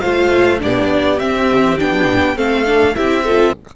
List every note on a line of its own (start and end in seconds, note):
0.00 0.62 A3
0.00 0.58 F4
0.00 0.60 C5
0.00 0.59 F5
0.58 1.21 B3
0.58 1.17 D4
0.58 2.36 G4
0.58 1.19 D5
1.17 1.76 C4
1.17 1.80 C4
1.17 1.77 E5
1.78 2.36 B3
1.78 2.35 D4
1.78 2.37 G5
2.35 2.95 A3
2.35 2.64 C4
2.35 2.95 A4
2.35 2.95 F5
2.65 2.94 D4
2.95 3.53 C4
2.95 3.24 E4
2.95 3.24 G4
2.95 3.53 E5
3.24 3.53 F4
3.24 3.53 A4